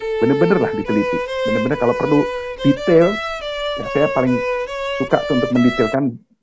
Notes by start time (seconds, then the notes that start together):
0.00 A4
0.85 B4
1.27 C5
1.71 B4
2.58 C5
2.77 D5
3.01 E5
3.41 D5
3.83 C#5
4.25 B4
4.67 C#5
5.10 D5
5.55 E5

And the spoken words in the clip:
benar-benar lah diteliti. Benar-benar kalau perlu detail, ya saya paling suka untuk mendetailkan